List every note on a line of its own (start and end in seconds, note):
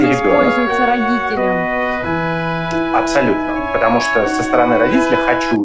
0.00 0.34 C#4
0.00 0.66 G#4
0.00 1.36 C#5
0.00 0.67 F5
0.36 0.67 B3
0.66 1.35 A#3
0.66 2.00 F#4
0.66 1.36 F#5
1.35 2.02 B3
1.35 3.54 B4
1.35 2.04 D#5
2.03 2.70 E3
2.03 4.21 E4
2.03 4.23 G#5
2.71 3.21 E4
3.24 3.58 D#4
3.54 4.22 C#4
3.54 4.55 C#5
4.21 4.89 D#4
4.21 4.88 F#4
4.21 4.90 F#5
4.55 5.56 B4
4.89 5.56 E4
4.89 5.56 G#5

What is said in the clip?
они не ребенок... используются родителям. Абсолютно. Потому что со стороны родителя «хочу»